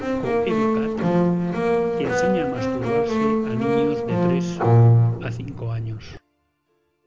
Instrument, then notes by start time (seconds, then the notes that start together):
double bass
0.00 C4
0.24 A#3
0.48 A3
1.02 F3
1.54 A#3
2.08 B3
2.56 C4
2.84 A#3
3.09 A3
3.60 A#3
4.09 F3
4.63 A#2